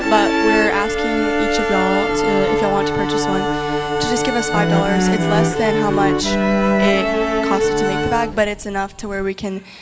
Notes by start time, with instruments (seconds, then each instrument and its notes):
0.00 cello C#4, viola E4, violin A4 A5
0.71 cello D4, viola D4, violin F5
2.12 cello D3
2.81 violin F#5
4.52 cello E3
4.84 cello F#3
5.17 cello E3, violin G4
5.53 cello D3, violin A4
5.88 violin F#4
6.22 cello G3, violin B4 E5
6.90 cello A3, viola C#4, violin A4
7.59 cello D3, viola A3, violin F#5